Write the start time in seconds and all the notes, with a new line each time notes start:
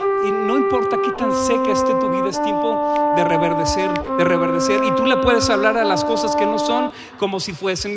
0.00 G4
1.17 C4
2.31 D4
4.06 C4
5.78 D4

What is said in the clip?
Y no importa qué tan seca esté tu vida, es tiempo de reverdecer, de reverdecer. Y tú le puedes hablar a las cosas que no son como si fuesen.